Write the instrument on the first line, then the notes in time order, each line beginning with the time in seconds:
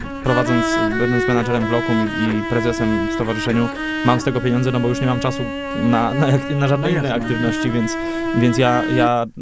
cello
0.03 C#4
0.26 D4
0.45 E4
0.91 F#4
1.41 B3
1.61 E4
2.07 D#4
2.32 E4
3.26 D#4
3.52 C#4
3.75 D#4
4.19 C#4
7.23 D#4
7.68 E4
8.61 D#4